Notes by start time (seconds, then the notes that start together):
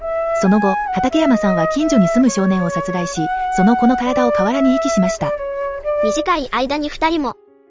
0.00 E5
0.44 G#5
0.86 F#5
1.10 E5
1.32 D#5
1.79 E5
2.26 C#5
3.14 F#5
4.05 D5
4.50 E5
5.19 D5
5.37 C#5
5.83 D5